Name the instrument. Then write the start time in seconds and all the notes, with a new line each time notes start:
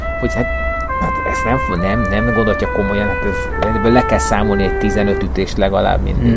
trumpet
0.00 E5
0.88 C5
1.77 D5
2.63 B4
3.51 A4
4.40 G4